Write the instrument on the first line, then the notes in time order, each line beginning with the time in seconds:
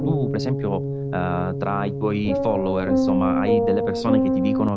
tuba
0.00 C#3
2.27 C#4
2.87 C4
3.45 A#3
4.06 C4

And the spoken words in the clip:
Tu, per esempio, eh, tra i tuoi follower, insomma, hai delle persone che ti dicono